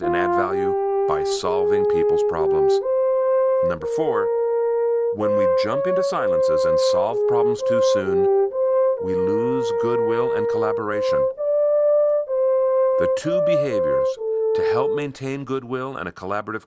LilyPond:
\new Staff \with { instrumentName = "horn" } { \time 4/4 \tempo 4 = 127 f'4 g'2 gis'4~ | gis'4 g'4 c''2 | ais'2. c''4 | cis''4 c''2 gis'4 |
c''4 g'4 c''4 ais'4~ | ais'2. c''4 | d''2 c''2 | d''4 c''4 a'2 | }